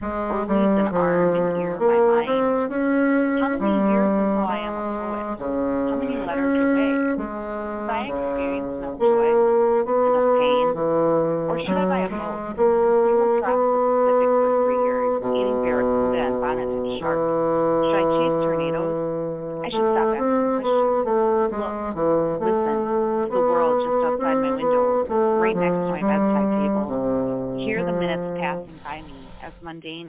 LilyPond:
\new Staff \with { instrumentName = "bassoon" } { \time 4/4 \tempo 4 = 67 gis8 g8 f4 ais8 c'8 cis'4 | g4 gis4 cis4 cis'4 | gis4 cis4 ais4 b4 | e4 fis8 gis8 ais4 b4~ |
b4 b,2 e4~ | e2 a8 c'8 b8 a8 | gis8 e8 a4 b4 c'8 b8 | a8 f8 g4 c4 f4 | }